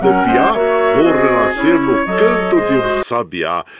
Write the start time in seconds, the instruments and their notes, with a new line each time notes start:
0.00 bassoon F#3, clarinet C#4, oboe A#4, flute F#5
0.25 bassoon G#3, oboe C5
0.52 bassoon A#3, clarinet F#4, oboe C#5, flute E5
1.01 bassoon C4, oboe G#4, flute D#5
1.54 bassoon C#4, clarinet E4, flute C#5
1.81 oboe C#5
2.06 bassoon F#3, clarinet A4, flute D#5
2.55 bassoon G#3, clarinet G#4, oboe C5
2.80 clarinet F#4